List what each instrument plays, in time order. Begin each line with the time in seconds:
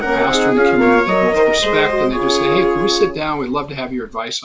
0.00 bassoon A#3, horn C#4, viola A#4, trumpet F#5
0.26 bassoon C4, horn D#4, viola G#4
0.55 bassoon C#4, horn F4, trumpet F5
0.78 bassoon A#3, viola C#5
1.06 bassoon F#3, horn A#4, trumpet D#5
1.33 bassoon D#3, viola C5
1.47 viola A#4
1.60 bassoon G#3, horn G#4, viola C5
1.89 horn F#4
2.11 bassoon C#3, horn F4, viola G#4, trumpet C#5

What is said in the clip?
a pastor in the community they both respect, and they just say, "Hey, can we sit down? We'd love to have your advice